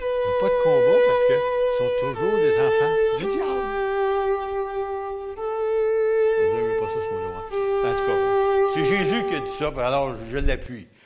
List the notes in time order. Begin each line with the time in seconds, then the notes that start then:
0.00 B4
2.13 A4
3.21 G4
5.35 A4
7.49 G4